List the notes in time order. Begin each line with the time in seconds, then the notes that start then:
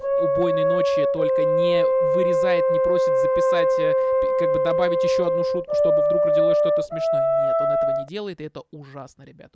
0.00 C#5
1.17 C5
5.67 D5
6.90 E5